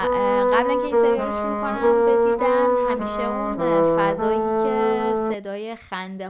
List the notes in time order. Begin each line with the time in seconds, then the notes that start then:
0.00 B3
0.91 A#3
1.17 G#3
1.81 A#3
2.37 B3
2.98 G#3
3.56 E3
4.17 A3